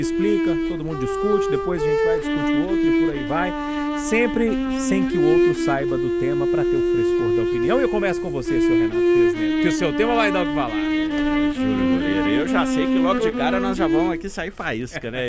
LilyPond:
\new Staff \with { instrumentName = "viola" } { \time 4/4 \tempo 4 = 135 e'2 g'2 | a'4 d'4 e'4 d'4~ | d'2 c'4. f'8~ | f'8 e'8 f'2.~ |
f'2. e'4 | f'4 dis'4 d'2 | dis'4 d'4 c'4 d'4 | c'4. b16 a16 b4 e'4 | }